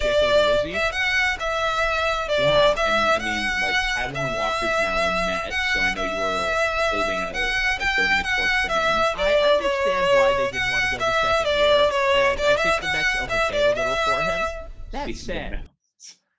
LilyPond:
\new Staff \with { instrumentName = "violin" } { \time 4/4 \tempo 4 = 131 d''4. e''8 fis''4 e''4~ | e''4 d''4 e''4 fis''4~ | fis''4 e''2. | fis''4 e''2. |
fis''4 g''4 fis''4 e''4 | d''4 cis''2 fis''4 | e''4 d''4 cis''4 d''8 e''8 | fis''4 e''8 d''8 e''2 | }